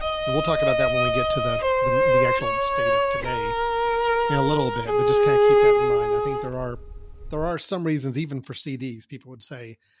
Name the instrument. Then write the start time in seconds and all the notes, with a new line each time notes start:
violin
0.00 D#5
1.61 C5
2.41 C#5
3.24 A#4
4.85 G#4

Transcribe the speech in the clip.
and we'll talk about that when we get to the, the the actual state of today in a little bit, but just kind of keep that in mind. I think there are there are some reasons even for CDs people would say